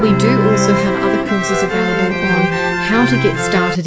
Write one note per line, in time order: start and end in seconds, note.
0.00 0.83 C3
0.00 0.84 G3
0.00 0.84 E4
0.00 1.25 C5
0.84 1.46 C4
0.84 1.26 E4
0.84 1.26 G4
1.25 1.69 G4
1.25 3.75 C5
1.25 1.67 E5
1.48 1.69 B3
1.69 1.90 A3
1.69 2.10 A4
1.69 2.11 F5
1.90 2.11 G3
2.10 2.31 F3
2.10 2.72 G4
2.10 2.51 G5
2.31 2.51 E3
2.51 2.93 F3
2.51 2.92 A5
2.72 3.13 F4
2.92 3.35 C3
2.92 3.34 G5
3.15 3.35 E4
3.35 3.75 F3
3.35 3.75 A4
3.35 3.75 F5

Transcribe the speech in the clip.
we do also have other courses available on how to get started